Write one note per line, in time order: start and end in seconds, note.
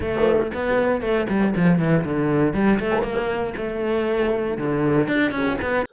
0.00 0.51 A3
0.54 1.01 B3
1.01 1.26 A3
1.29 1.54 G3
1.55 1.78 F3
1.78 2.04 E3
2.04 2.53 D3
2.53 2.79 G3
2.79 3.02 A3
3.02 3.53 A#3
3.57 4.57 A3
4.57 5.07 D3
5.07 5.31 D4
5.31 5.56 C#4
5.61 5.86 B3